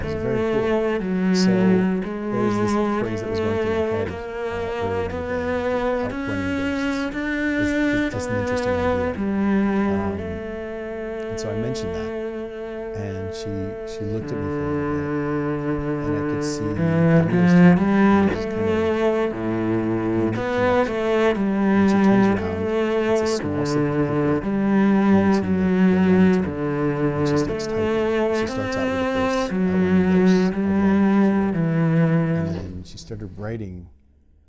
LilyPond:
\new Staff \with { instrumentName = "cello" } { \time 4/4 \tempo 4 = 59 a4 fis4 gis4 a4 | ais4 b4 cis'4 d'4 | b4 g4 a2~ | a2 d2~ |
d8 e8 f8 g8 a4 a,4 | b8 a8 g4 a4 d4 | g4 fis4 d4 a4 | c'4 fis4 g4 e4 | }